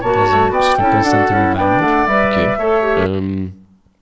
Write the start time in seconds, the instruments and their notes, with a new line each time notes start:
0.00 bassoon A#3, clarinet F#4, oboe C#5, flute A5
0.31 bassoon A3
0.50 bassoon B3, oboe D5, flute G5
0.78 bassoon C#4, clarinet E4, oboe A4
1.02 bassoon D4, clarinet F#4, flute F#5
1.30 bassoon C#4, clarinet E4
1.55 bassoon B3, clarinet D4, oboe D5, flute G5
1.80 bassoon A3, flute F#5
2.06 bassoon G3, clarinet B4, flute E5
2.58 bassoon A3, clarinet A4, oboe C#5
2.82 clarinet G4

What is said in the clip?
Dat is een soort van constante reminder. Oké. Ehm,